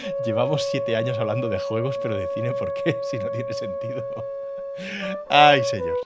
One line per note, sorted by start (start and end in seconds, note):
0.00 5.00 C#5
5.00 5.26 D5
5.27 5.78 C#5
5.78 6.03 B4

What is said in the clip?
Llevamos siete años hablando de juegos, pero de cine, ¿por qué? Si no tiene sentido. Ay, señor,